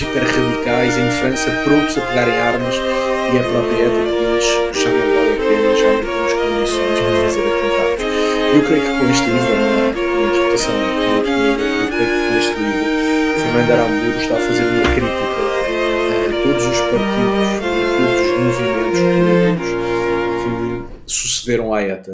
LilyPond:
<<
  \new Staff \with { instrumentName = "violin" } { \time 4/4 \tempo 4 = 92 dis''4 f''4 g''4 f''4 | dis''2~ dis''16 d''4 ais'8.~ | ais'16 c''4 cis''8 dis''4. cis''8.~ | cis''16 dis''4 f''2 cis''8.~ |
cis''16 dis''4 f''8 fis''8 gis''4 g''8.~ | g''2 f''4 dis''4~ | dis''4 d''4 dis''4 f''4 | cis''4 c''4 ais'2 | }
  \new Staff \with { instrumentName = "violin" } { \time 4/4 ais'2 dis''4 c''4~ | c''2~ c''16 ais'4 g'8.~ | g'16 a'4 ais'4 c''4 ais'8.~ | ais'16 gis'4. ais'8 c''4 ais'8.~ |
ais'8. gis'4. ais'4.~ ais'16~ | ais'2. c''4~ | c''4 ais'2 c''4~ | c''8 ais'4 a'8 f'2 | }
  \new Staff \with { instrumentName = "viola" } { \time 4/4 g'4 ais'2 gis'4 | g'4~ g'16 f'2 dis'8.~ | dis'4~ dis'16 f'2~ f'8.~ | f'16 dis'4 cis'4 c'4 f'8.~ |
f'16 dis'4 cis'8 dis'8 f'4 dis'8.~ | dis'2 f'4 g'4 | f'2 g'4 f'4~ | f'8 fis'16 f'4 dis'16 cis'2 | }
  \new Staff \with { instrumentName = "cello" } { \time 4/4 dis'4 d'4 dis'4 f'4 | c'4~ c'16 a4 ais4 dis'8.~ | dis'16 c'4 ais4 a4 ais8.~ | ais16 c'4 cis'4 a4 ais8.~ |
ais16 c'4 cis'4 d'4 dis'8.~ | dis'8 dis8. dis'8. d'4 c'8 ais8 | a4 ais4 g4 a4 | ais4 f4 ais,2 | }
>>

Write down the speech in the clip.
hiper radicais em França, prontos a pegarem armas. E é a própria ETA que diz: já não vale a pena, já não temos condições para uhum. fazer atentados. E eu creio que com este livro, é uma, uma interpretação muito minha, eu creio que com este livro, Fernando Aramburu está a fazer uma crítica a todos os partidos e a todos os movimentos políticos que sucederam à ETA.